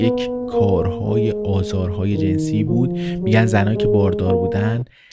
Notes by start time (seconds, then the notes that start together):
0.00 B3
0.51 A#3
1.04 G#3
2.13 D#3
2.68 F3
3.20 F#3
3.74 G#3
4.25 A#3